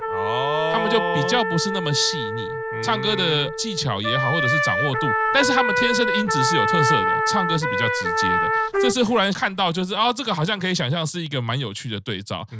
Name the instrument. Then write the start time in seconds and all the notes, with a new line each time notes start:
trumpet
0.00 A4
4.03 D5
4.93 A4
5.38 B4
6.27 A4
7.61 B4
8.04 A4
8.74 G4